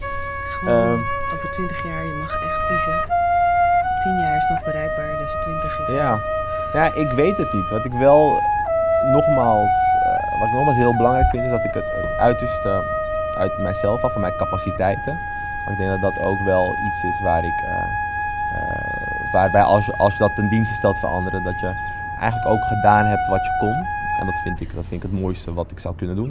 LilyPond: \new Staff \with { instrumentName = "flute" } { \time 4/4 \tempo 4 = 78 cis''2. dis''4 | f''4 fis''4 dis''2~ | dis''2~ dis''16 gis''4 e''8.~ | e''16 fis''4 gis''4 fis''8 e''8 dis''8.~ |
dis''2.~ dis''16 gis''8.~ | gis''1~ | gis''1~ | gis''4 fis''2 gis''4 | }